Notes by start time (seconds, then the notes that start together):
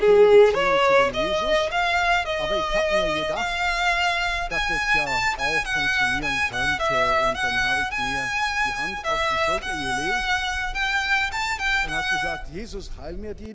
0.00 G#4
0.54 C#5
1.13 D#5
1.71 F5
2.25 D#5
3.36 F5
4.50 G#5
5.06 A5
5.39 G#5
5.64 F#5
6.22 G#5
6.52 F#5
6.79 E5
7.34 F#5
7.91 G#5
9.03 E5
9.62 F#5
10.74 G5
11.32 A5
11.59 G5
11.87 F#5